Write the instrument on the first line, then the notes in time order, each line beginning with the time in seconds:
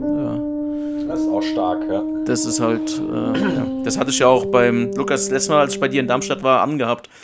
tuba
0.00 D4
1.09 D#4
3.22 C4
4.27 G3